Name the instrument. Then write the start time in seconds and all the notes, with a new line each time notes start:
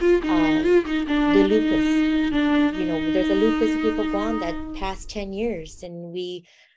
viola
0.00 F4
0.23 D#4
0.64 F4
0.85 D#4
1.07 D4
1.49 D#4
2.32 D4
2.72 D#4